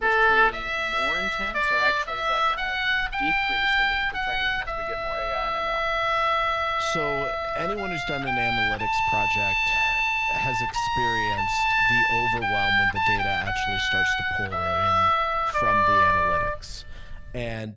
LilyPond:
\new Staff \with { instrumentName = "oboe" } { \time 4/4 \tempo 4 = 116 a'4 e''2 d''4 | e''4 fis''4 g''2 | fis''4 e''2.~ | e''2. f''4 |
g''4 a''2.~ | a''8. ais''4~ ais''16 a''2 | g''4 a''8 g''8 fis''2 | e''2 d''2 | }